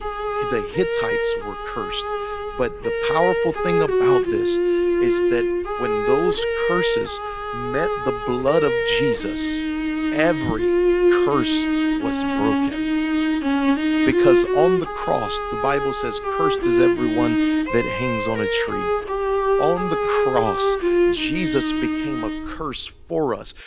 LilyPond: \new Staff \with { instrumentName = "viola" } { \time 4/4 \tempo 4 = 85 gis'4 ais'4 gis'2 | ais'4 gis'8 fis'8 f'2 | gis'4 ais'4 gis'2 | ais'4 dis'2 f'4 |
dis'4 cis'4 dis'4 cis'8 dis'8 | f'8 fis'8 gis'2 g'8 f'8 | dis'4 c''4 ais'8 gis'8 g'4 | gis'4 g'8 f'8 dis'2 | }